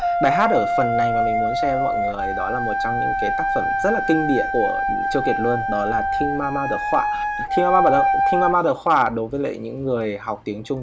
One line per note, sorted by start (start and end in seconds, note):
0.00 2.14 F5
2.15 6.39 G5
6.39 7.47 G#5
7.47 8.54 G5